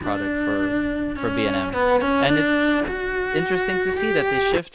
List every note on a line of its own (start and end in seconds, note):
0.03 1.16 D4
1.16 1.73 C#4
1.73 2.01 B3
2.01 2.27 C#4
2.27 2.84 D4
2.87 3.97 F#4
3.97 4.54 G4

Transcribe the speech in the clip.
product for for B and M, and it's interesting to see that they shift